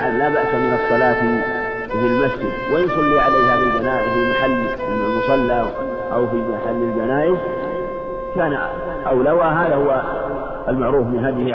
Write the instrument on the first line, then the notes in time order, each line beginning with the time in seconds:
oboe
0.00 A4
1.89 B4
2.39 C5
2.87 D5
3.81 C5
4.78 B4
5.72 C5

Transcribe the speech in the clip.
على لا بأس من الصلاة في المسجد. وإن صلي عليها في جنائز في محل المصلى أو في محل الجنائز كان أولى. وهذا هو المعروف من هديه